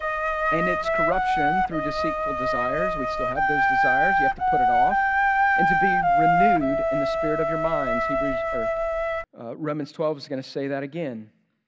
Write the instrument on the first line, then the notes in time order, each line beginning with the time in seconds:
flute
0.00 D#5
0.84 E5
1.11 F#5
1.71 D#5
3.35 G5
4.38 F#5
4.90 G5
6.02 F5
6.59 E5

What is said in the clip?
and its corruption through deceitful desires. We still have those desires. You have to put it off. And to be renewed in the spirit of your minds. Hebrews or uh, Romans 12 is going to say that again.